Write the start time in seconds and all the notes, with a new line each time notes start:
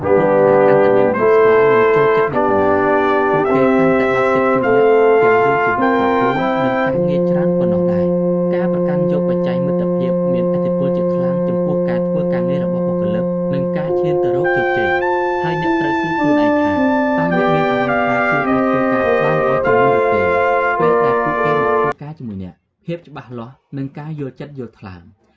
0.00 G3 B3 D4 G4
1.13 A3 E4 A4 C5
2.31 B3 D4 G4 D5
3.44 C4 E5
4.62 A3 A4 F5
5.20 F4
5.76 C4 A#4 G5
6.37 E4 C5
6.92 F3 F4 A5
13.87 F4
14.43 G5
15.01 A5
15.61 E4
16.17 D4 D5
16.75 C4
17.30 B3 G4 G5
17.88 F5
18.44 C4 C5 D#5
19.03 A#3
19.63 A3 F4 F5
20.77 A#3 A#4 D5
21.36 A4